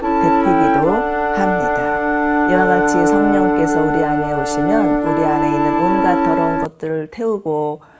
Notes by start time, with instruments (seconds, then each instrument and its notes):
0.00 bassoon C#4, clarinet E4, oboe A4, flute A5
0.44 flute G5
0.82 clarinet D4, bassoon D4, flute F#5
2.50 bassoon D3
4.20 bassoon D4
5.02 clarinet E4, flute A5
5.83 bassoon C#4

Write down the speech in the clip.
데피기도 합니다. 이와 같이 성령께서 우리 안에 오시면 우리 안에 있는 온갖 더러운 것들을 태우고